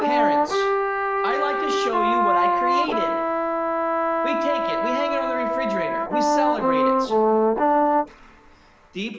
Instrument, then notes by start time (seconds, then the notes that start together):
trombone
0.00 D4
0.50 G4
1.92 F4
2.91 E4
6.10 D4
6.60 C4
7.08 A3
7.58 D4